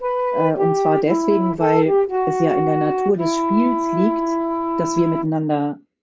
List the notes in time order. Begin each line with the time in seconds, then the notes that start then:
0.00 B4
0.52 G4
1.03 E4
1.57 A4
1.84 G4
2.06 F#4
3.14 E4